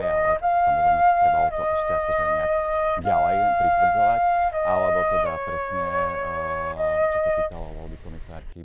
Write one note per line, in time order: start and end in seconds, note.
0.00 0.38 D#5
0.41 1.50 F5
1.50 3.00 D#5
3.03 4.52 F5
4.52 5.25 D#5
5.25 6.75 C#5
6.75 7.50 D#5